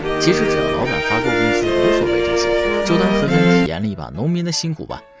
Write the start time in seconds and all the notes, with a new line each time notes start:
0.00 D#3 A#3 G4 D#5
0.83 D#4 A#4 G5
1.22 D4 F4 F5
1.61 A3 C5 D#5
2.02 A#3 A#4 D5
2.64 G#3
2.84 G3 A#3 D#5
3.25 F3 C4 A4 F5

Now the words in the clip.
其实只要老板发够工资，无所谓这些，就当狠狠体验了一把农民的辛苦吧。